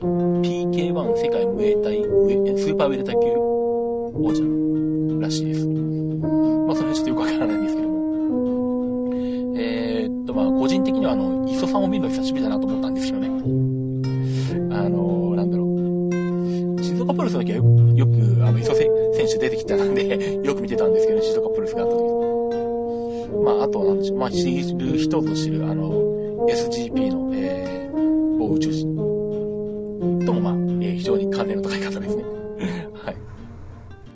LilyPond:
\new Staff \with { instrumentName = "tuba" } { \time 4/4 \tempo 4 = 58 f4 ais8 gis8 g4 ais4 | dis2 dis'2 | b2 c'2~ | c'4 c4 f2~ |
f4 ais,4 a4 g4 | a4 ais4. gis8 g8 f8 | dis4 gis8 ais8 c'8 cis'8 dis'8 dis8 | gis4 f4 g4 gis4 | }